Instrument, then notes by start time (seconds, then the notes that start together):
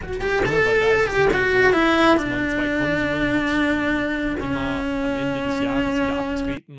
cello
0.02 F#4
0.21 G4
0.45 A4
1.06 G4
1.33 F#4
1.73 E4
2.17 D4
4.40 C#4